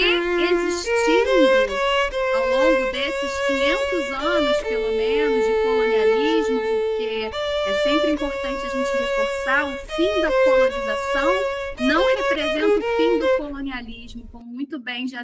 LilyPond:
\new Staff \with { instrumentName = "violin" } { \time 4/4 \tempo 4 = 143 f'2 ais'4 c''4 | cis''4 c''2 cis''4~ | cis''2 d''4 a'4~ | a'1~ |
a'4. d''2 cis''8~ | cis''2.~ cis''8 dis''8~ | dis''8 c''4 cis''2~ cis''8 | dis''8 c''8 cis''8 dis''8 gis'8 ais'4 c''8 | }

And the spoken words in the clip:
reexistindo ao longo desses 500 anos, pelo menos, de colonialismo, porque é sempre importante a gente reforçar o fim da colonização não representa o fim do colonialismo, como muito bem já